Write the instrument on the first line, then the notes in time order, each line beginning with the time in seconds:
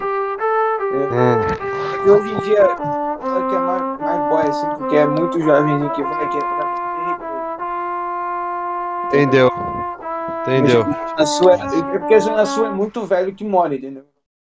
trombone
0.00 G4
0.39 A4
0.79 G4
1.16 A4
1.59 G4
2.59 F4
2.78 D4
3.21 C4
3.98 D4
4.79 C4
5.44 F4
5.80 E4
6.02 F4
7.19 E4
7.58 F4
10.01 E4
11.19 D4
11.59 C#4
11.99 D4
12.40 C#4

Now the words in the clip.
Hum, Porque hoje em dia, fala que é mais, mais boy, assim, porque é muito jovenzinho que vai, que é pra baixo e recreio. entendeu. Entendeu, Zona Sul é, é porque a Zona Sul é muito velho que mora, entendeu?